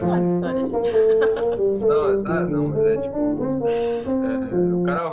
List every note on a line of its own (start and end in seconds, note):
0.01 0.44 F3
0.44 0.66 C4
0.72 0.91 A#3
0.91 1.36 A3
1.36 1.57 A#3
1.57 1.79 G3
1.80 2.01 A3
2.01 2.24 G3
2.27 2.47 F3
2.47 2.70 D3
2.73 2.94 A3
2.94 3.13 C#4
3.13 3.35 D4
3.39 3.60 C4
3.60 4.05 A#3
4.05 4.50 C4
4.51 4.96 F3